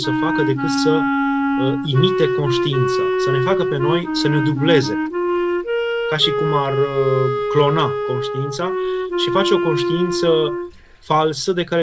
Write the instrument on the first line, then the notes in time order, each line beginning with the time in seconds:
clarinet
0.00 D#4
0.53 C#4
1.92 F#4
2.43 F4
2.69 F#4
3.76 F4
4.02 D#4
4.54 C#4
4.80 D#4
5.10 F4
5.63 A#4
6.19 G#4
8.59 F#4
9.09 F4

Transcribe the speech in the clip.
să facă decât să uh, imite conștiința, să ne facă pe noi să ne dubleze, ca și cum ar uh, clona conștiința și face o conștiință falsă de care